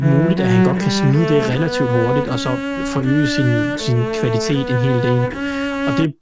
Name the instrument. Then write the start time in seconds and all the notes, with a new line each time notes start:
cello
0.00 E3
0.37 F#3
0.79 G3
1.14 A3
1.54 B3
2.28 C#4
3.04 D4
3.78 A3
4.54 B3
5.34 C#4